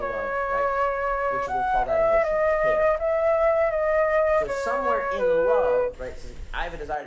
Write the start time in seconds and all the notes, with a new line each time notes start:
0.00 C#5
1.47 F#5
1.87 E5
2.23 D#5
2.99 E5
3.70 D#5
4.46 C#5
5.18 B4